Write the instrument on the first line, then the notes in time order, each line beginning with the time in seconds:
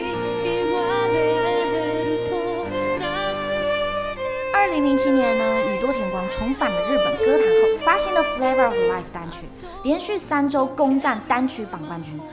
violin
0.00 A#4
2.69 C5
3.02 D5
4.16 C5
6.59 D5
7.18 A4
7.80 D5
8.41 C5
8.70 A#4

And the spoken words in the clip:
二零零七年呢，宇多田光重返了日本歌坛后，发行了《Flavor of Life》单曲，连续三周攻占单曲榜冠军。